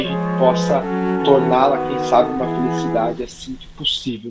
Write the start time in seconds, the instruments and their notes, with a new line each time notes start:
0.00 cello F3, clarinet G#3, saxophone G#4, flute C#5
0.42 flute B4
0.80 cello F#3, clarinet C#4, saxophone F#4, flute A4
1.22 cello E3
1.57 cello D#3, clarinet B3, flute B4
2.18 flute A4
2.39 cello E3, saxophone E4, flute G#4